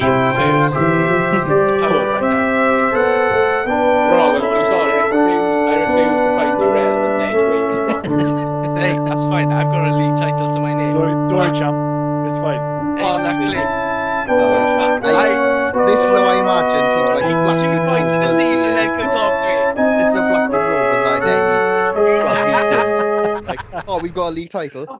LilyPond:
<<
  \new Staff \with { instrumentName = "trumpet" } { \time 4/4 \tempo 4 = 82 g''4 e''4 d''4 e''4 | fis''4 g''4 e''4 fis''4~ | fis''4 e''2 fis''4~ | fis''1~ |
fis''2 g''8 a''4 g''8~ | g''8 fis''4 d''4 dis''4 gis''8~ | gis''2 a''4 gis''8 fis''8 | e''4 fis''4 dis''2 | }
  \new Staff \with { instrumentName = "horn" } { \time 4/4 c''2~ c''8 b'8 c''4~ | c''4 b'4 a'2 | b'2 a'2~ | a'1~ |
a'2.~ a'8 b'8~ | b'8 cis''4 b'2~ b'8~ | b'2 cis''4 dis''4 | cis''1 | }
  \new Staff \with { instrumentName = "trombone" } { \time 4/4 e'8 f'8 g'2. | a'4 d'4 e'4 d'4~ | d'2 cis'4 d'4~ | d'1~ |
d'2~ d'8 e'4 d'8~ | d'8 cis'4 fis'2 e'8~ | e'2. dis'4 | gis'4 a'4 gis'2 | }
  \new Staff \with { instrumentName = "tuba" } { \time 4/4 c8 d8 e8 f8 g4 c'4 | b8 a8 b4 cis'4 d'4 | b4 g4 a4 d4~ | d1~ |
d4. d'4 cis'4 b8~ | b8 ais4 b2 e8~ | e4 e'4 cis'4 c'4 | cis'4 fis4 gis2 | }
>>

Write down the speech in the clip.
am first. And the power Oh. right now is uh, Rob, I'm- I'm sorry. I refuse. I refuse to find you relevant in any way when you're bottom of the league. hey, that's fine. I've got a league title to my name. Don't, don't worry, champ. It's fine. Exactly. Don't worry, Uh, champ. I, I this is how I imagine teams like Blackburn points in the Rovers season, being. then come talk to me. This is how Blackburn Rovers are in any club meeting. like, oh, we've got a league title.